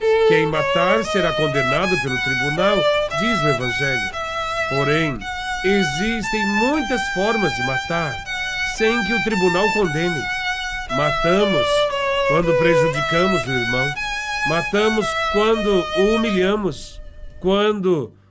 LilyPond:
\new Staff \with { instrumentName = "violin" } { \time 4/4 \tempo 4 = 116 a'4 cis''4 dis''4 e''8 gis''8 | fis''4 d''4 e''4 fis''4 | e''2 fis''2 | a''4 g''2. |
fis''4 g''4 a''4 fis''4~ | fis''4 e''4 d''4 cis''4 | b'4 e''4 fis''4 gis''4~ | gis''8 fis''8 e''4 dis''2 | }